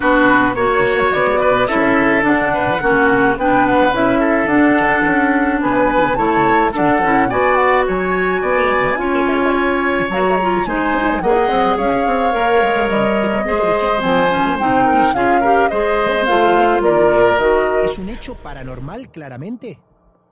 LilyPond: <<
  \new Staff \with { instrumentName = "flute" } { \time 4/4 \tempo 4 = 107 b'4 cis''4 d''4 e''4 | fis''2 g''8 fis''8 e''4 | fis''2 gis''4 a''4 | fis''4 gis''8 fis''8 gis''2~ |
gis''2 ais''4 gis''4 | fis''4 f''2 dis''4~ | dis''4 gis''4 g''4 f''4 | dis''4 f''4 d''4 dis''4 | }
  \new Staff \with { instrumentName = "oboe" } { \time 4/4 fis'4 cis''4. b'8 a'4~ | a'8 b'8 fis'4 b'4. a'8~ | a'2 b'4 cis''4 | a'4 d''4 cis''4 d''4 |
cis''2. c''4 | dis''4 cis''2. | c''2~ c''8 ais'8 gis'8 ais'8 | c''2 ais'2 | }
  \new Staff \with { instrumentName = "clarinet" } { \time 4/4 d'4 fis'2 e'4 | d'4 cis'4 d'4 e'4 | d'2. e'4 | d'8 e'8 fis'2. |
f'2 fis'8 f'8 dis'4 | gis'2 ais'2 | gis'4 c'8 cis'8 dis'4 f'8 g'8 | gis'4 f'2 fis'4 | }
  \new Staff \with { instrumentName = "bassoon" } { \time 4/4 b4 ais4 b4 cis'4 | d'4 ais4 b4 cis'4 | d'4 cis'4 b4 a4 | d'8 cis'8 b4 fis4 b4 |
cis'2 fis4 gis4 | ais8 c'8 cis'8 c'8 ais8 gis8 g4 | gis4 f4 c'4 cis'4 | gis4 a4 ais4 dis4 | }
>>